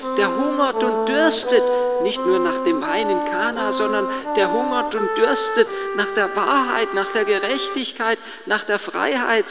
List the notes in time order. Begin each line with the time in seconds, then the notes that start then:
0.00 C4
0.71 A3
1.43 B3
2.13 C4
2.83 D4
3.56 C4
4.23 D4
4.95 A4
5.66 G4